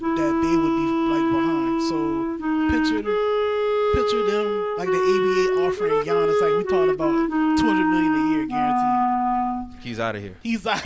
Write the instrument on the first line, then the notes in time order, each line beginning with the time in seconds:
clarinet
0.00 E4
2.39 D#4
3.02 G#4
4.83 F#4
5.76 G#4
5.88 A4
6.06 G#4
6.64 F#4
6.98 E4
7.28 D#4
8.47 B3